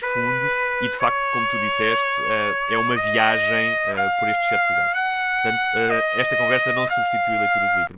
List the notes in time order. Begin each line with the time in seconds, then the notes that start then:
0.01 B4
0.99 C#5
2.95 D#5
3.97 F5
4.94 F#5
5.90 D#5
6.89 F5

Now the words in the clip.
fundo e, de facto, como tu disseste, uh, é uma viagem uh, por estes sete lugares. Portanto, esta conversa não substitui a leitura do livro.